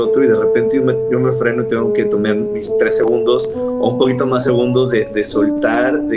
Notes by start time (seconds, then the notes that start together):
0.01 A3
1.74 G#3
2.67 A3
3.53 B3
4.40 C#4
5.32 D4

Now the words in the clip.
otro y de repente yo me, yo me freno y tengo que tomar mis tres segundos o un poquito más segundos de, de soltar, de